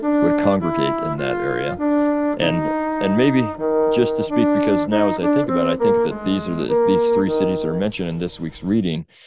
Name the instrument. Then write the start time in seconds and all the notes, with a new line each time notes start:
bassoon
0.00 D4
0.60 E4
1.17 F4
1.78 D4
2.39 D#4
3.58 D#3
4.28 D4
4.90 D#4
5.21 D4
5.47 C4
5.78 A#3
6.08 G#3
6.67 A#3
7.24 D#3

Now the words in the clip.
would congregate in that area. And and maybe just to speak because now as I think about it, I think that these are the, these three cities are mentioned in this week's reading,